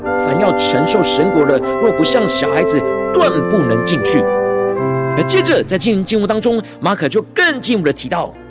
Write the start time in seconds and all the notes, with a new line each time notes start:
0.00 B3 D4 G4 F5
1.60 C4 E5
1.99 B3
2.41 A3 A4
2.80 G3
3.19 F3 D5
3.96 G3 B3 G4
4.75 C3 E4 C5